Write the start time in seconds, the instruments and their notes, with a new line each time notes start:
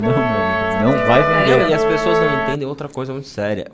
0.00 bassoon A3, clarinet A4, oboe C#5, flute E5
0.85 bassoon G#3, clarinet B4, oboe D5
1.69 bassoon A3, clarinet A4, oboe C#5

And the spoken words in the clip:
Não, meu amigo, Você não não vai vender. Não, e as pessoas não entendem outra coisa muito séria.